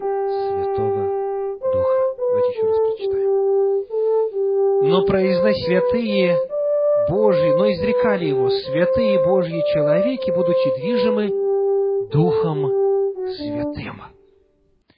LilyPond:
\new Staff \with { instrumentName = "horn" } { \time 4/4 \tempo 4 = 139 g'2.~ g'8. c''16~ | c''4 b'4 a'4 g'4~ | g'4 a'4 g'2 | c''4 b'4 c''4 d''4~ |
d''8 c''4. b'4 g'4 | c''2 d''4. c''8~ | c''4 b'4 g'2 | a'4 g'4. fis'8 d'4 | }